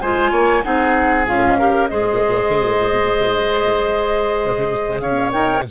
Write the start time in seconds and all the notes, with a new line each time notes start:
0.00 G#3 F4 C5 G#5
0.31 A#3 C#5
0.62 C4 D#4 G#4 F#5
1.25 C#4 F4 F5
1.58 G4 A#4
1.87 G#3 G#4 C5 D#5
5.00 C#4 C#5 F5
5.32 D#4 A#4 G5